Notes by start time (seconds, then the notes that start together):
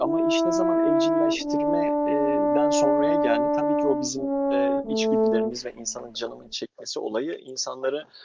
0.00 E4
1.39 D4
4.16 C#4
4.84 A3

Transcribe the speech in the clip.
Ama iş ne zaman evcilleştirmeden sonraya geldi tabii ki o bizim e, içgüdülerimiz ve insanın canının çekmesi olayı insanları